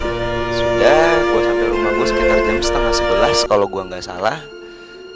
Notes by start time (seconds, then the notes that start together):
0.00 A#2 F4 A#4 D5
0.87 A#3
1.71 A3 C5
2.60 A#3 A#4 D5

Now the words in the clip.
Sudah, gue sampai rumah gue sekitar jam setengah sebelas kalau gue nggak salah.